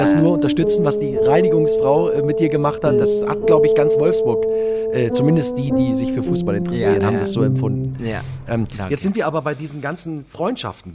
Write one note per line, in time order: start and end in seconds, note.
0.00 0.57 D4
0.60 1.13 G#3
1.13 2.83 A3
2.84 3.41 G#3
3.41 5.09 A3
5.09 5.66 B3
5.69 6.25 C4
6.25 6.81 F3
6.81 7.35 G3
7.35 7.92 C3